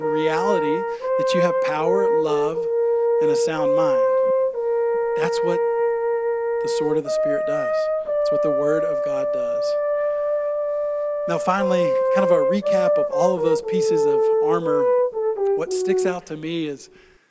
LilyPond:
\new Staff \with { instrumentName = "horn" } { \time 4/4 \tempo 4 = 119 ais'2 c''4. ais'8~ | ais'8 a'8 ais'2 c''4~ | c''4 ais'2.~ | ais'2 dis''2 |
d''1~ | d''2. c''4~ | c''4 d''4 c''8 ais'8 a'4~ | a'4 b'4 a'8 g'8 fis'4 | }